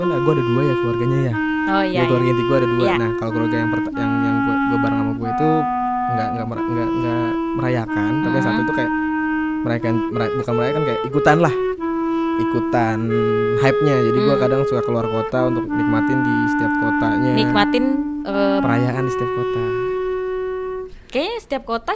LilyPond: \new Staff \with { instrumentName = "clarinet" } { \time 4/4 \tempo 4 = 92 f'2 dis'4 f'4~ | f'4 dis'4 cis'2 | b2 e'2 | dis'2. e'8 gis'8 |
a'4 gis'8 fis'8 e'2 | gis'2. a'8 e'8 | d'1 | cis'4 fis'2. | }